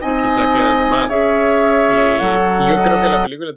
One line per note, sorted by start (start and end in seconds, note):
0.00 1.09 C4
0.00 1.09 D#4
0.00 1.08 D#5
0.00 1.09 G#5
1.08 2.18 C#4
1.08 2.18 G#4
1.08 2.72 C#5
1.08 2.18 E5
2.18 3.27 F#3
2.18 3.27 A4
2.18 3.27 F#5
2.76 3.27 D#5